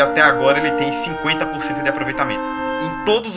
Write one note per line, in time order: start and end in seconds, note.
0.00 1.07 A#3
0.00 1.05 D4
0.00 2.11 A#4
0.00 1.05 F5
1.05 1.59 D#4
1.05 3.16 D#4
1.05 2.11 G5
1.59 2.11 D4
2.11 3.16 C4
2.11 3.16 C5
2.11 3.16 A5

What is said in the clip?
até agora ele tem 50% de aproveitamento. Em todos